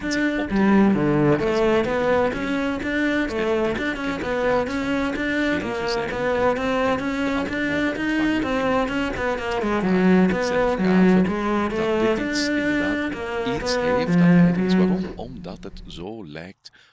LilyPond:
\new Staff \with { instrumentName = "cello" } { \time 4/4 \tempo 4 = 128 d'4 g4 d4 a4 | b4 cis'4 d'4 a4 | d'8 cis'8 b4 cis'4 d'4 | ais4 b4 c'4 cis'4 |
d'4 dis'4 c'4 cis'8 b8 | ais8 gis8 fis4 b4 fis4 | gis4 a4 d'2 | ais4 b4 f4 fis4 | }